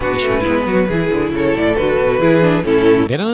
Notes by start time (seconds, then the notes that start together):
0.00 B3 D4 F#4 B4
0.22 A3 C#4
0.41 G#3 B3 E4
0.66 F#3 F#4
0.87 E3 E4 G#4
1.11 D3
1.32 C#3 A4 C#5
1.54 A2 D5
1.76 D3 F#4 B4
1.97 B2
2.19 E3 E4 G#4
2.41 D4
2.62 A2 C#4 E4 A4